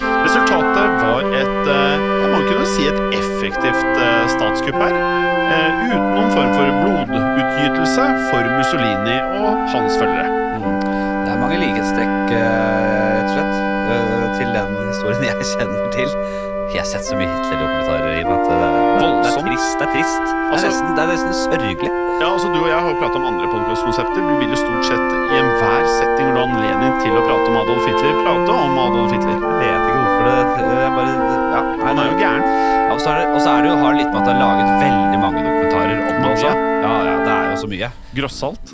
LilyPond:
<<
  \new Staff \with { instrumentName = "flute" } { \time 4/4 \tempo 4 = 51 c''4 d''2 c''4 | g''4 f''4 e''2 | fis''4 g''2.~ | g''8 d''2 e''4 f''8~ |
f''8 g''2 a''4.~ | a''4. g''2 a''8~ | a''4 g''2 a''8 g''8 | fis''4 g''4 e''2 | }
  \new Staff \with { instrumentName = "oboe" } { \time 4/4 g'8 fis'8 b'2 g'4 | c''4 b'4 g'2 | a'4 b'2.~ | b'2~ b'8 c''4 ais'8~ |
ais'8 g'4 c''2~ c''8~ | c''8 d''2 c''4.~ | c''4 d''4 c''8 ais'8 a'4~ | a'4 b'4 a'4. g'8 | }
  \new Staff \with { instrumentName = "clarinet" } { \time 4/4 c'4 g'2 e'4 | f'8 e'8 d'4 c'2~ | c'4 d'2.~ | d'8 g'2. f'8~ |
f'8 e'2 f'4.~ | f'2~ f'8 e'4 f'8~ | f'4. d'8 e'2 | d'2. cis'4 | }
  \new Staff \with { instrumentName = "bassoon" } { \time 4/4 a4 g2 c4 | f4 g4 c4 c'4 | a4 g2.~ | g2~ g8 c'4 d'8~ |
d'8 e'4 c'4 f'4. | e'8 d'8 c'8 ais4 c'8 ais8 a8 | f8 g8 a8 b8 c'4 cis'4 | d'4 g4 a2 | }
>>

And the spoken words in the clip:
Resultatet var et eh, jeg må kunne si et effektivt eh, statskupp her, eh, uten noen form for blodutgytelse for Mussolini og hans følgere. Mm. Det er mange likhetstrekk, rett og slett, til den historien jeg kjenner til. Jeg har sett så mye Hitler-dokumentarer i meg at det, det, er, det, er trist. Det er trist. Det er, Altså- nesten, det er nesten sørgelig. Ja, altså Du og jeg har jo pratet om andre podcastkonsepter. Du vil jo stort sett i enhver setting hvor du har anledning til å prate om Adolf Hitler, prate om Adolf Hitler. Jeg vet ikke hvorfor det Jeg bare ja, nei, Han er jo gæren. Ja, og så er det, jo har litt med at det er laget veldig mange dokumentarer om Mange, det også. Ja, ja, det er jo så mye. Grossalt.